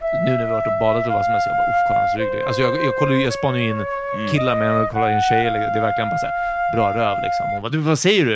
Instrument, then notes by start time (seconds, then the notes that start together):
flute
0.00 E5
1.08 F5
2.17 C5
3.28 C#5
4.35 D#5
4.92 F#5
5.43 F5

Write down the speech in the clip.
nu när vi har varit och badat och vad som helst, jag bara, uff, kolla hans rygg. Alltså jag, jag, kollar, jag spanar ju in killar med jag kollar in tjejer, liksom. det är verkligen bara så här, bra röv liksom. Hon bara, du vad säger du?